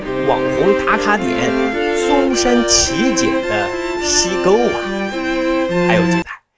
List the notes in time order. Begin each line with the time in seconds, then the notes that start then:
0.00 C3 D#4 G4 C5
0.58 C4
0.89 A#3 D4
1.16 A3 C4 F4 F5
1.43 G4
1.71 D4 F4 A4
1.99 C4
2.27 A#3 D5 G5
2.85 C4 E4 C5
3.41 F4 A5
3.69 E4
4.00 D4 D5
4.25 C4
4.54 A#3 G5
4.84 G3
5.11 C4 E4 C5
5.68 F3 F4 A5
5.97 E4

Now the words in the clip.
网红打卡点嵩山奇景的西沟啊。还有记载，